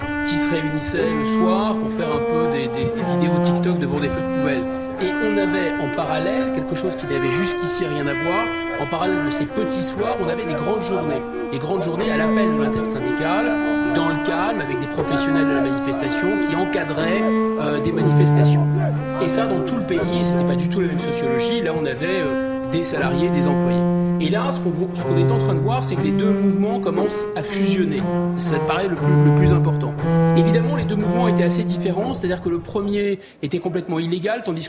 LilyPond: \new Staff \with { instrumentName = "double bass" } { \time 4/4 \tempo 4 = 60 d'4 a4 ais4 f4 | c'4 d'4 c'4 f'4 | e'4 d'8 c'8 ais2 | a4 d'2 cis'4 |
d'4 a4 d4 c'4 | f4 ais4 c'4 f4~ | f4 c4 g4 gis8 g8 | f8 dis8 d4 e4 f4 | }